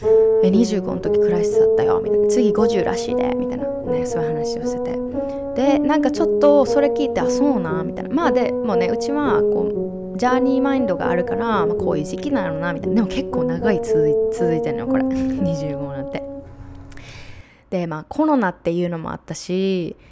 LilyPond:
\new Staff \with { instrumentName = "tuba" } { \time 4/4 \tempo 4 = 117 a4 fis4 gis4 a4 | gis4 ais4 b4 cis'8 b8 | ais4 b4 cis'4 d'4 | gis4 ais4 b4 fis4 |
b4 ais4 gis4 fis4 | b4 cis'8 b8 ais8 gis8 fis4 | cis'4 fis4 b8 ais8 a4 | ais4 c'4 cis'2 | }